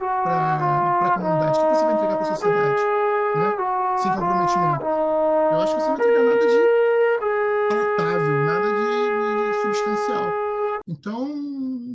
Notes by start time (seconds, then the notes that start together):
0.00 F#4
0.59 F4
1.20 D#4
2.42 G#4
3.57 F#4
4.20 F4
4.81 D#4
5.98 A#4
7.20 G#4